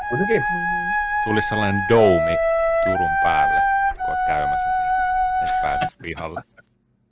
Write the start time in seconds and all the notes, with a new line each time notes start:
0.00 G#5
1.95 E5
2.94 G5
3.97 F#5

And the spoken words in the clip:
kuitenkin. Mm-hmm. Tulisi sellainen doumi Turun päälle, kun oot käymässä siellä. Et pääsis pihalle.